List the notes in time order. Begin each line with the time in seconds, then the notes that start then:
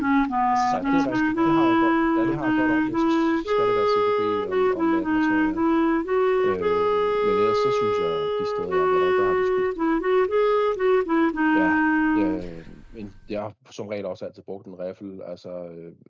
0.00 C#4
0.28 B3
0.80 C#4
1.08 D#4
1.33 E4
2.38 D#4
2.90 E4
3.44 G#4
4.48 F#4
4.76 E4
5.01 D#4
5.53 E4
6.04 F#4
6.59 G#4
8.68 F#4
9.76 E4
10.00 F#4
10.28 G#4
10.76 F#4
11.05 E4
11.33 D#4